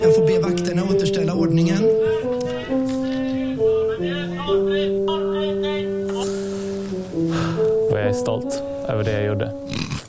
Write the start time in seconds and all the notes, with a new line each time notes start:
0.00 A3
0.44 F3
0.88 G3
1.35 E3
1.79 A3
2.21 B3
2.68 C4
3.57 A3
3.98 F3
4.46 G3
6.90 F#3
7.13 E3
7.55 A3
8.02 B3
8.43 C#4